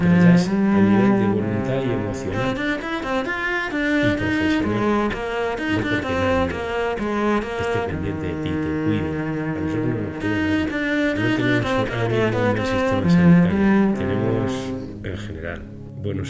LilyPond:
\new Staff \with { instrumentName = "cello" } { \time 4/4 \tempo 4 = 129 f4 g2 c4~ | c4 c'8 d'8 e'8 c'8 f'4 | d'4 dis'4 gis4 ais4 | dis'8 d'8 c'4 ais4 gis4 |
ais4 dis2.~ | dis2 dis'4 d'4 | dis'8 d'8 c'8 ais8 a8 b8 c'4 | f4 g4 c2 | }